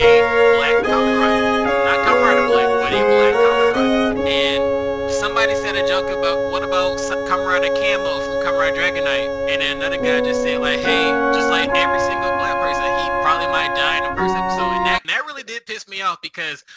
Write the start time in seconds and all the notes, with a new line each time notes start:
0.00 A#3 A#4 C#5 F5
0.82 C4 G#4 D#5 G#5
1.64 C#4 C#5 F5
2.08 B3
2.46 A#3 F#4 F#5
2.90 G#3 G#4 C5
3.32 A#3 A#4 C#5
3.73 C4 G#4 D#5
4.15 C#4 C#5 F5
10.00 B3
10.83 A#3 C#4 F#5
11.63 C#4 G#5
11.70 F4
14.16 F#3 F#4 A#5
14.58 F4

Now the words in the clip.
a black Kamen Rider, not Kamen Rider black, but a black Kamen Rider. And somebody said a joke about what about Comrade Camo from Kamen Rider Dragon Knight, and then another guy just said like, "Hey, just like every single black person, he probably might die in the first episode," and that that really did piss me off because